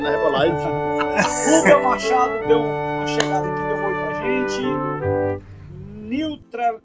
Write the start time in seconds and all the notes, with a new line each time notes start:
0.00 A3 E4 C#5 A5
0.42 D3 D4 A4 F#5
0.84 D4
1.02 C#4
1.22 B3 B4
1.41 A3
1.60 G3 E5
1.99 A3 C#4 A4
2.40 D3 D4 F#5
3.42 F#3 D5
4.21 G3 G4 B4
4.61 D3 C4 A4
4.80 F#4
4.97 G2 B3 D4 G4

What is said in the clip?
na Herbalife. Guga Machado deu um- uma chegada aqui, deu um oi pra gente. Neutra,